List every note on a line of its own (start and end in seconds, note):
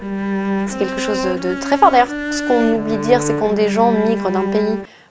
0.00 0.69 G3
0.70 1.37 C4
1.37 2.06 C#4
2.06 2.75 D4
2.75 3.44 D3
3.46 4.84 G3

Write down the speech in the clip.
C'est quelque chose de, très fort. D'ailleurs, ce qu'on oublie de dire, c'est quand des gens migrent d'un pays,